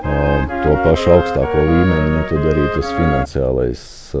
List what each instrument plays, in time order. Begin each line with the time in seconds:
0.00 bassoon G#3, clarinet D#4, oboe C5, flute G#5
0.45 bassoon C#4, clarinet F4, oboe G#4, flute F5
0.70 clarinet F#4, oboe A#4
0.92 bassoon C4, clarinet G#4, oboe C5, flute D#5
1.15 flute F5
1.39 bassoon A#3, clarinet A#4, oboe C#5, flute F#5
1.64 bassoon G#3, flute F5
1.85 bassoon F#3, flute D#5
2.32 bassoon G#3, clarinet G#4, oboe C5
2.80 bassoon C#4, oboe C#5, flute F5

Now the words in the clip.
to pašu augstāko līmeni, nu, tad arī tas finansiālais